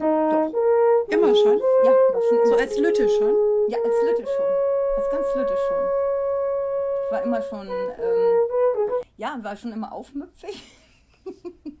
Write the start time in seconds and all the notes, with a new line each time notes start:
0.00 D#4
0.53 A#4
1.08 G#4
1.60 C5
2.13 A#4
2.66 G#4
3.72 A#4
4.23 C#5
7.67 B4
7.98 A#4
8.49 B4
8.74 G#4
8.88 B4